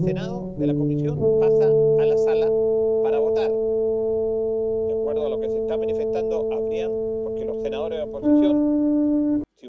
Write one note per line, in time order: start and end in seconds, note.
0.00 0.57 F#3
0.57 1.16 D3
1.19 8.22 A3
8.22 9.40 D4